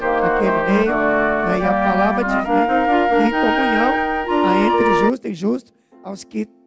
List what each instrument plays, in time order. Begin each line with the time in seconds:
0.00 bassoon D#3, clarinet A#3, oboe G4, flute C5
0.21 oboe F#4
0.42 clarinet A3, oboe G4
0.64 clarinet G3
0.84 bassoon D3, clarinet A3, oboe F#4, flute D5
1.58 bassoon G3, clarinet A#3, oboe G4
2.20 clarinet C4, oboe F4
2.27 flute D#5
2.43 bassoon A#3, clarinet D4, oboe A#4, flute F5
2.65 bassoon C4, clarinet D#4
2.86 bassoon D4, clarinet F4
3.08 bassoon A#3, clarinet D4
3.30 clarinet D#4, bassoon D#4, flute G5
4.24 bassoon D4, clarinet F4, flute A#5
4.68 bassoon A#3, oboe D5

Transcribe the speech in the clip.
naquele meio. Né? E a palavra diz, né? Que comunhão há entre o justo e injusto, aos que